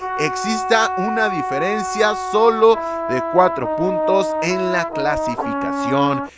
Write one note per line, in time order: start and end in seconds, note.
0.00 2.69 F#4
2.72 3.61 E4
3.61 4.48 D#4
4.48 4.91 E4
4.91 5.36 D#4
5.41 6.29 C#4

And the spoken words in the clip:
exista una diferencia solo de cuatro puntos en la clasificación